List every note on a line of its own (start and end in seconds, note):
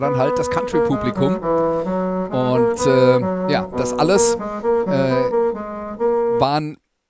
0.01 0.70 B3
0.72 0.90 A#3
0.90 1.13 G#3
1.15 1.38 F#3
1.41 1.84 E3
1.84 2.29 F#3
2.29 2.52 G#3
2.52 2.75 A#3
2.77 3.20 B3
3.20 3.66 F#3
3.71 4.13 B2
4.13 4.36 A#3
4.38 4.62 G#3
4.62 4.85 A#3
4.85 5.08 F#3
5.08 5.30 B3
5.30 5.53 A#3
5.53 5.98 G#3
5.98 6.44 A#3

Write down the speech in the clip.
dann halt das Country-Publikum. Und äh, ja, das alles äh, waren